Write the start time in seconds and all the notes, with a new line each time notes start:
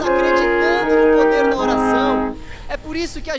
0.00 C#3 F4 G#4 C5
0.40 A#4
0.79 D#3 D#4
1.17 G4
1.35 C#4
1.57 G#2 C4 D#4 G#4